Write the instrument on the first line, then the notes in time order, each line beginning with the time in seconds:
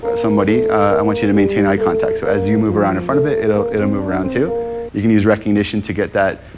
tuba
0.02 A#3
0.46 A3
0.87 A#3
1.33 G3
1.76 A3
2.23 A#3
2.68 F3
3.09 A3
3.54 A#3
3.78 C4
3.99 D4
4.22 C4
4.46 A#3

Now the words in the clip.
somebody, uh, I want you to maintain eye contact. So as you move around in front of it, it'll, it'll move around too. You can use Rekognition to get that